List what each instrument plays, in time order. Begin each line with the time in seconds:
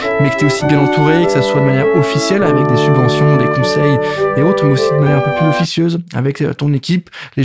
0.00 tuba C#4, trombone E4, horn A4, trumpet E5
0.35 horn G4
0.58 trombone D4, tuba D4, horn F#4, trumpet F#5
1.19 tuba G3, horn B4, trumpet E5
1.78 tuba A3, trombone C#4, horn A4
2.11 horn E4
2.37 tuba D3, trombone A3, horn F#4, trumpet D5
3.57 tuba F#3, trombone D4, horn A4
4.16 tuba G3, trombone G4, horn B4
4.75 tuba A3, horn C5
5.04 tuba B3, horn D5, trumpet G5
5.35 trombone F4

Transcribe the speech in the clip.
mais que tu es aussi bien entouré, que ça soit de manière officielle avec des subventions, des conseils et autres, mais aussi de manière un peu plus officieuse avec euh, ton équipe, les